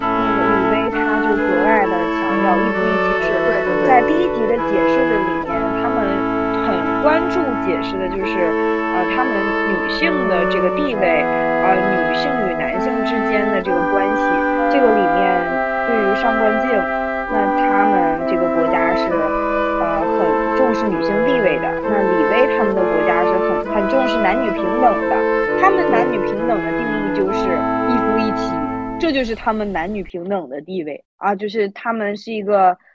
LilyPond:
<<
  \new Staff \with { instrumentName = "flute" } { \time 4/4 \tempo 4 = 66 a'4. b'8 cis''4 d''8 e''8 | b'2 a'2~ | a'4 cis''2 d''4 | e''2. g''4 |
f''4 e''2 g''4 | e''4 d''4 c''4 b'4 | c''4 d''4 e''4 d''8 c''8 | b'2 a'2 | }
  \new Staff \with { instrumentName = "oboe" } { \time 4/4 e'4 fis'8 gis'8 a'2~ | a'4 gis'4 e'2~ | e'4 a'2. | gis'2 a'4 g'4~ |
g'1~ | g'8 a'8 b'4 a'4 gis'4 | a'4 gis'8 a'8 b'4 a'4~ | a'4 gis'4 e'2 | }
  \new Staff \with { instrumentName = "clarinet" } { \time 4/4 cis'4 d'4 e'4 fis'4~ | fis'4 e'4 cis'2~ | cis'4 e'2 fis'4 | b2 c'4 d'4~ |
d'4 c'2 d'4 | e'1~ | e'4 f'4 e'2 | f'4 e'8 d'8 c'2 | }
  \new Staff \with { instrumentName = "bassoon" } { \time 4/4 a,4 a4. g8 fis8 e8 | d4 e4 a,2~ | a,4 a4 gis4 fis4 | e2 a4 b4~ |
b4 c'2 b4 | c'4 gis4 a4 e4 | a2 gis4 a4 | d4 e4 a,2 | }
>>